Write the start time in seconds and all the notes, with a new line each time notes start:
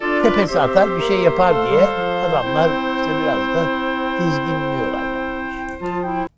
0.00 D4 F4 A4 D5
0.22 B4
0.46 C4 G4 C5 E5
0.98 A#3
1.44 A3 A4 F5
1.68 G3
1.94 F3
2.40 C4 E4 G5
5.80 F3 F4 A5
6.02 E4 G5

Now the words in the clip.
tepesi atar bir şey yapar diye adamlar işte biraz da dizginliyorlar yani. iş.